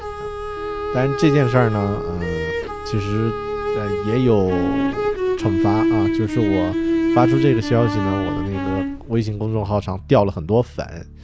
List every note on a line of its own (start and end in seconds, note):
0.00 2.21 G#4
2.21 2.66 A#4
2.66 4.45 G#4
4.49 4.92 C#4
4.92 5.15 G#4
5.15 5.37 F#4
5.39 6.27 E4
6.27 6.71 D#4
6.71 7.61 E4
7.61 8.51 D4
8.51 8.96 C#4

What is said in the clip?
啊。当然这件事儿呢，嗯，其实呃也有。惩罚啊，就是我发出这个消息呢，我的那个微信公众号上掉了很多粉，